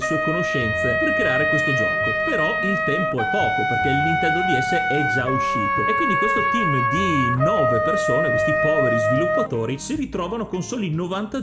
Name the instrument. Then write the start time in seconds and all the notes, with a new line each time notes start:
trumpet
0.00 D#5
3.17 F#5
5.25 C#5
7.39 D#5